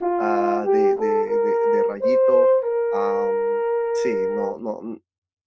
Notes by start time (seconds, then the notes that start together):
0.00 F4
0.64 G4
0.98 A4
1.27 A#4
2.00 C5
2.62 A#4